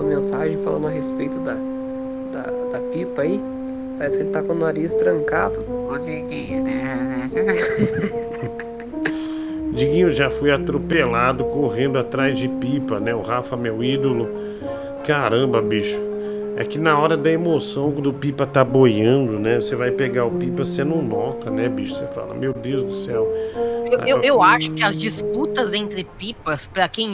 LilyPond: \new Staff \with { instrumentName = "tuba" } { \time 4/4 \tempo 4 = 74 g4 c'2 b4 | c'4 g4 a4 b4 | c'4 a4 ais4 dis'4 | a4 f4 ais4 c'4 |
cis'4 gis4 cis'4 gis4~ | gis2 cis4 cis'4 | gis8 g8 f4 ais8 c'8 cis'4 | g8 a8 ais4 dis4 gis4 | }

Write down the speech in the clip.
a mensagem falando a respeito da, da, da pipa aí. Parece que ele tá com o nariz trancado. Diguinho já fui atropelado correndo atrás de pipa, né? O Rafa, meu ídolo. Caramba, bicho. É que na hora da emoção, quando o pipa tá boiando, né? Você vai pegar o pipa, você não nota, né, bicho? Você fala, meu Deus do céu. Eu, eu, eu acho que as disputas entre pipas, pra quem